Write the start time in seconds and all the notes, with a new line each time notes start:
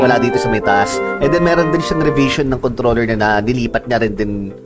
0.00 C4 E4 G4 G5
0.29 A#3 D4
0.58 A3 C4 A4 F5
0.90 G3 A#4
1.18 F3 F4 C5 D#5
1.53 A4
1.79 A#3 A#4 D5